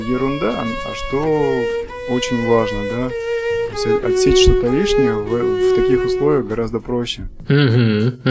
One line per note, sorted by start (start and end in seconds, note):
0.00 1.24 C#5
1.25 1.87 A#4
1.88 3.09 B4
3.09 3.71 A#4
3.72 4.02 G#4
4.02 4.64 F#4
4.66 5.26 G#4
5.26 6.49 F#4